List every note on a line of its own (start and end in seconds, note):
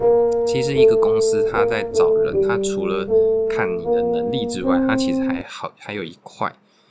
0.00 0.74 A#3
0.74 1.51 A3
1.55 1.92 A#3
1.92 2.31 A3
2.32 3.07 G3
3.07 3.84 A3
3.84 4.61 A#3
4.63 5.40 C4